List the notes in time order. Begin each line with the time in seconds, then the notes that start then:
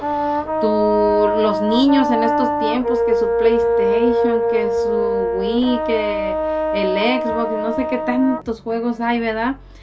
0.00 D4
0.46 D#4
1.86 D4
2.80 A#3
5.62 D#4